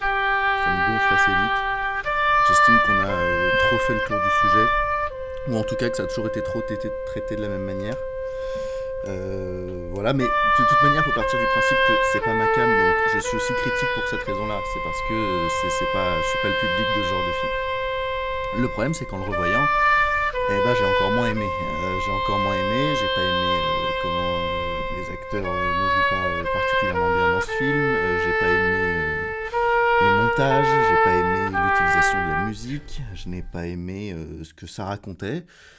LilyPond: \new Staff \with { instrumentName = "oboe" } { \time 4/4 \tempo 4 = 59 g'2 d''4 c''4 | d''4 c''2.~ | c''2 d''4 c''4 | a'4 b'4 c''2~ |
c''2. d''4 | b'4 c''2.~ | c''4 cis''4 c''8 ais'8 a'4~ | a'4 ais'4 a'4 g'4 | }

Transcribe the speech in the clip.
ça me gonfle assez vite. J'estime qu'on a trop fait le tour du sujet, ou en tout cas que ça a toujours été trop traité, de la même manière. Voilà, mais de toute manière, il faut partir du principe que c'est pas ma cam, donc je suis aussi critique pour cette raison-là. C'est parce que c'est pas, je suis pas le public de ce genre de film. Le problème, c'est qu'en le revoyant, eh ben, j'ai encore moins aimé. Euh, j'ai encore moins aimé. J'ai pas aimé euh, comment euh, les acteurs euh, ne jouent pas euh, particulièrement bien dans ce film. Euh, j'ai pas aimé euh, le montage. J'ai pas aimé l'utilisation de la musique. Je n'ai pas aimé euh, ce que ça racontait.